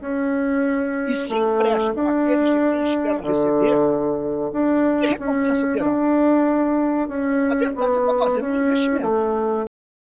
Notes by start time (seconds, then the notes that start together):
0.00 C#4
1.29 A3
1.94 D4
3.22 D3
4.52 D4
5.19 C#4
5.79 D4
7.08 C#4
7.75 B3
8.40 C#4
9.01 A3